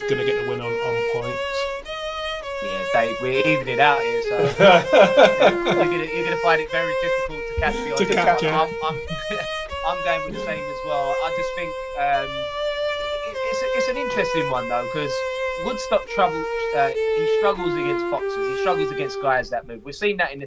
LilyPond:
\new Staff \with { instrumentName = "violin" } { \time 4/4 \tempo 4 = 99 gis'4 ais'4 cis''4 dis''4 | cis''4. c''8 ais'4 gis'8 ais'8 | c''4 f'4 ais'4 c''4 | ais'2. dis''4 |
cis''4 c''2. | d''2 c''4 b'4 | c''2~ c''8 ais'4. | a'4 f'4 g'2 | }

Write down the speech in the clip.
going to get the win on, on points. Yeah, Dave, we're evening it out here, so you're gonna you're gonna find it very difficult to catch me. On to catch I'm, I'm, I'm, going with the same as well. I just think um, it, it's it's an interesting one though because Woodstock trouble. Uh, he struggles against boxers. He struggles against guys that move. We've seen that in the